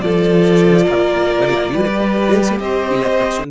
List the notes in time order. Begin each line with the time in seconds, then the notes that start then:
0.00 F3 F4 A4 D5
0.85 A#3 A#4
1.72 G3 G4 B4
2.59 C4 C5 D#5